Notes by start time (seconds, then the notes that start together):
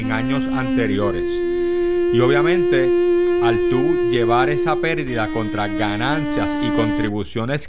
0.00 C4
1.00 F4
5.08 D#4
6.10 D4